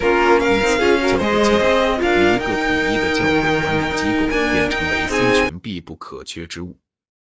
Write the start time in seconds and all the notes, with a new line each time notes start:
0.00 A#3 C#4 F4 A#4
0.39 A#4 F5
0.61 C4 D#4
0.78 C#4 F4 G#4
0.98 F#4 A#4
1.17 G#3 G#4 C5 D#5
1.60 C4
1.98 D4 F4 A#4 F5
2.38 D#4 G5
3.21 D#3
3.91 D#4
4.29 A#3 D4 G#5
4.68 D#4 G5
5.08 C4 G#4 G#5